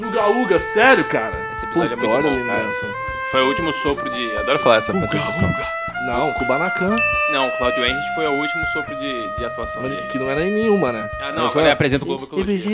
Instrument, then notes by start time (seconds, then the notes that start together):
trumpet
0.01 A4
1.96 B4
2.94 C5
3.96 D5
4.93 E5
5.93 F5
6.89 D5
7.40 D#5
7.87 F5
8.86 D#5